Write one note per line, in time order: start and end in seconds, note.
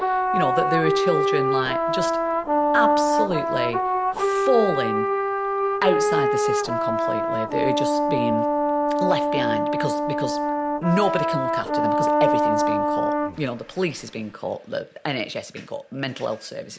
0.00 0.83 F#4
0.83 1.66 G4
1.67 2.45 E4
2.45 3.29 D4
3.33 3.72 E4
3.72 4.14 F#4
4.18 5.81 G4
5.81 6.64 G#4
6.67 7.49 E4
7.49 10.82 D4
10.82 11.65 E4
11.66 13.33 D4